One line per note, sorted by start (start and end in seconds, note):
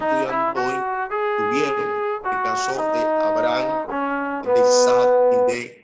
0.00 0.28 D#4
0.28 0.55 E4
0.55 1.10 F#4
1.10 2.21 G#4
2.24 2.77 F#4
2.77 3.88 D#4
3.90 4.44 C#4
4.44 5.55 B3